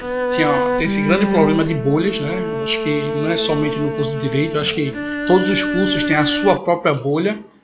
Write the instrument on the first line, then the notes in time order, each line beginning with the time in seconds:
cello
0.00 B3
0.84 G3
1.66 A3
4.93 D4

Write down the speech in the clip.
tinha, tem esse grande problema de bolhas, né? Acho que não é somente no curso de Direito, acho que todos os cursos têm a sua própria bolha,